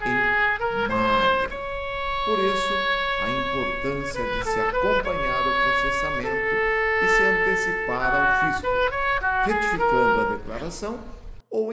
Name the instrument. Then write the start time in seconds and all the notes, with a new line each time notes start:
oboe
0.00 G#4
0.59 A#4
0.88 C5
1.50 C#5
4.14 B4
4.45 A4
4.73 B4
5.04 C#5
6.23 A4
8.00 F#4
8.63 B4
8.91 C#5
9.21 F#4
9.49 G#4
9.78 A#4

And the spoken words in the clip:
em malha. Por isso, a importância de se acompanhar o processamento e se antecipar ao fisco, retificando a declaração ou